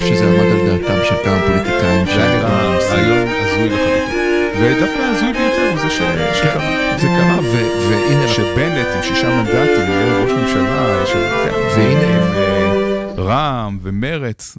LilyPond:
<<
  \new Staff \with { instrumentName = "violin" } { \time 4/4 \tempo 4 = 146 c''2 d''4 e''4 | f''8 a''8 g''4 dis''4 f''4 | g''4 gis''2 g''4~ | g''4 gis''4 g''4 f''4 |
g''4 a''4 ais''2~ | ais''4 g''2 f''4~ | f''4 e''2 f''4 | e''4 d''2. | }
  \new Staff \with { instrumentName = "violin" } { \time 4/4 a'2 ais'2 | c''4 d''4 c''4. ais'8~ | ais'4 c''4 ais'2~ | ais'4 c''4 ais'8 c''8 d''4 |
dis''8 d''8 c''4 d''2~ | d''2 c''8 ais'8 a'4 | g'2 c''4. b'8 | c''2 b'2 | }
  \new Staff \with { instrumentName = "viola" } { \time 4/4 f'2. g'4 | f'8 e'8 d'4 g'4 f'4 | dis'8 d'16 dis'4~ dis'16 f'4 dis'4 | d'4 dis'8 f'8 g'8 gis'8 ais'4 |
dis'4 f'2.~ | f'2 e'4 f'4 | d'4 c'4 g'4 f'8 g'8 | a'2 g'2 | }
  \new Staff \with { instrumentName = "cello" } { \time 4/4 f2 ais4 a8 g8 | a4 b4 c'4 d'4 | dis'4 c'4 d'4 dis'4 | ais4 c'8 d'8 dis'4 ais8 d'8 |
c'4 f4 ais2~ | ais4~ ais16 b8. c'4 d'4 | b4 c'4. b8 a4~ | a8 g8 f4 g2 | }
>>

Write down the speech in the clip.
שזה עמד על דעתם של כמה פוליטיקאים. זה היה נראה רעיון הזוי לחלוטין. ודווקא הזוי ביותר הוא זה ש... כן, שקרה. כן. זה קרה, ו... והנה... שבנט עם שישה מנדטים יהיה ראש ממשלה, של... כן, והנה... עם, עם uh, רע"מ ומרץ,